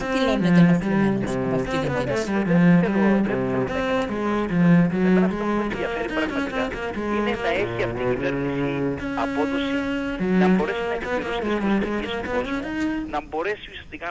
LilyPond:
\new Staff \with { instrumentName = "cello" } { \time 4/4 \tempo 4 = 147 c'4 f4 g4 c4 | c'8 b8 a8 g8 f4 g4 | c4 c'4 gis4 f4 | fis4 gis4 ais4 dis'8 cis'8 |
c'8 ais8 gis4 ais8 ais,4 b,8 | cis2 cis'2~ | cis'4 fis4 ais4 b8 ais8 | gis8 g8 gis8 ais8 b8 cis'8 dis'4 | }